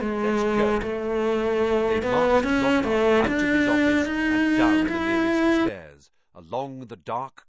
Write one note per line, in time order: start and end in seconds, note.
0.00 0.81 G#3
0.82 2.02 A3
2.02 2.43 B3
2.43 2.83 C#4
2.83 3.24 A3
3.27 4.05 D4
4.05 4.86 D#4
4.88 5.69 E4